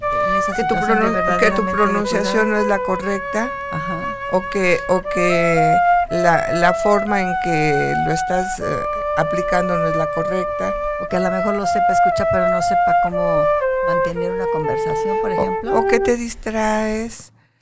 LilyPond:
\new Staff \with { instrumentName = "flute" } { \time 4/4 \tempo 4 = 119 d''4 fis''4 dis''4 cis''4 | b'2 cis''2~ | cis''2 d''8 e''8 f''4 | e''2 fis''2~ |
fis''4 d''2.~ | d''2 e''4 f''4 | e''4 f''4 d''4 c''4 | ais'4 a'2 g'4 | }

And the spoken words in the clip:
en esa que tu, situación que tu pronunciación no es la correcta o que o que la, la, forma en que lo estás eh, aplicando no es la correcta. O que a lo mejor lo sepa escuchar pero no sepa cómo mantener una conversación por ejemplo. o, que te distraes